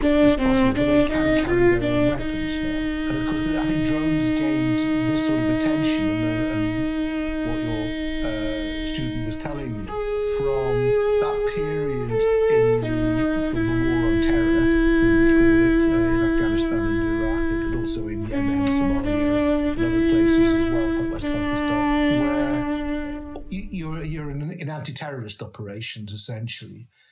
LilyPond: \new Staff \with { instrumentName = "viola" } { \time 4/4 \tempo 4 = 82 d'8 c'8 d'8 dis'8 f'8 d'8 dis'4~ | dis'1~ | dis'1~ | dis'4. gis'2~ gis'8~ |
gis'8 a'4 dis'4 e'4.~ | e'1~ | e'4 cis'4 d'4 e'4~ | e'4 d'2. | }